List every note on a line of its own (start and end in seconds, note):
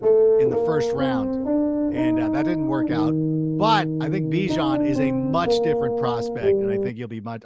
0.02 0.50 A3
0.50 0.97 A#3
0.97 1.45 C4
1.45 1.93 D4
1.95 2.88 D#4
2.88 4.46 D#3
4.49 4.72 D#4
4.72 4.94 D4
4.94 5.43 C4
5.44 6.40 A#3
6.41 6.89 G3